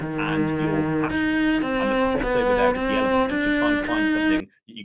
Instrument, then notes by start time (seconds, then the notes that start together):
cello
0.00 D#3
1.10 D#4
1.62 C4
2.22 B3
2.75 C4
3.29 D4
3.86 D#4